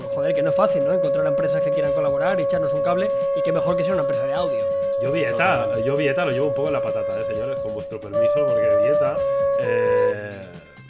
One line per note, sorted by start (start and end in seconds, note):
0.00 8.12 C#5
8.12 9.13 D5
9.13 9.64 C#5
9.64 10.15 B4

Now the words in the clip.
joder, que no es fácil, ¿no? Encontrar empresas que quieran colaborar y echarnos un cable y que mejor que sea una empresa de audio. Yo Vieta, yo Vieta lo llevo un poco en la patata, ¿eh, señores, con vuestro permiso, porque Vieta, eh,